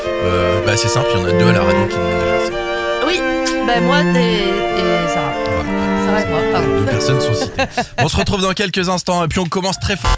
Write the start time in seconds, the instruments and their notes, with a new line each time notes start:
0.00 cello A3, viola F4, violin C5 D#5
0.62 cello A#3, violin A#4 D5
1.24 cello F3, violin A4 C5
1.56 cello G3, violin A#4
1.87 cello A3, violin C5 F5
2.48 cello A#3, violin D5 G5
3.14 cello C4, viola E4, violin C5
3.73 cello F3, viola F4, violin A5
4.38 cello A#3, violin D5 F5
4.69 cello A3
4.99 cello A#3, viola D4
5.32 cello A3, violin C5
5.64 cello G3, violin A#4 E5
6.25 cello A3, viola C#4, violin A4
6.56 violin G4
6.86 cello D3, viola A3, violin F#4 D5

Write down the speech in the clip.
Euh, bah, c'est simple, il y en a deux à la radio qui l'ont déjà, celle-là. Oui, bah moi et, et Sarah. Voilà. bah, Sarah et ça, moi, pardon. les Deux personnes sont citées. on se retrouve dans quelques instants et puis on commence très fort.